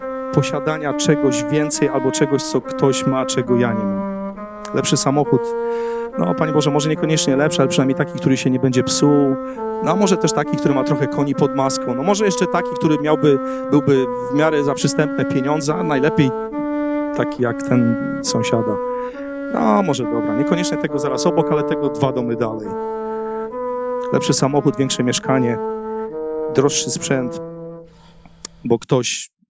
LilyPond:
\new Staff \with { instrumentName = "bassoon" } { \time 4/4 \tempo 4 = 69 c'4 d'4 dis'4 c'4 | g4 gis4 ais4 c'4 | f2 c'4 a4 | d'4 c'4 b4 c'4 |
b4 cis'4 a4 d'4 | cis'4 b4 cis'4 d'4 | d2 a4 b4 | gis4 a4 dis4 e4 | }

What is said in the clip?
posiadania czegoś więcej albo czegoś, co ktoś ma, czego ja nie mam. Lepszy samochód, no Panie Boże, może niekoniecznie lepszy, ale przynajmniej taki, który się nie będzie psuł, no a może też taki, który ma trochę koni pod maską, no może jeszcze taki, który miałby, byłby w miarę za przystępne pieniądze, a najlepiej taki jak ten sąsiada. No, może dobra. Niekoniecznie tego zaraz obok, ale tego dwa domy dalej. Lepszy samochód, większe mieszkanie, droższy sprzęt, bo ktoś